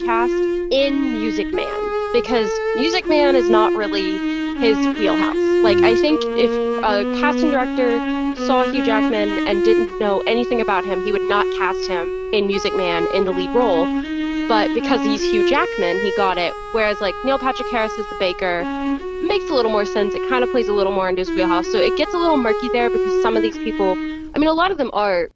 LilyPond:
\new Staff \with { instrumentName = "viola" } { \time 4/4 \tempo 4 = 79 f'4 dis'4 gis'4 a'4 | f'4 dis'4 cis'8 dis'8 f'4 | ais4 b4 cis'4 b8 cis'8 | dis'8 f'8 fis'2.~ |
fis'8 gis'4 cis'4 dis'4 cis'8 | f'8 ais'4 gis'2~ gis'8~ | gis'8 cis'8 fis'2. | e'8 fis'8 gis'4 fis'8. e'16 dis'4 | }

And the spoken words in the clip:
cast in Music Man, because Music Man is not really his wheelhouse. Like, hmm. I think if a casting director saw Hugh Jackman and didn't know anything about him, he would not cast him in Music Man in the lead role. But because he's Hugh Jackman, he got it. Whereas, like, Neil Patrick Harris is the baker, makes a little more sense. It kind of plays a little more into his wheelhouse. So it gets a little murky there because some of these people, I mean, a lot of them are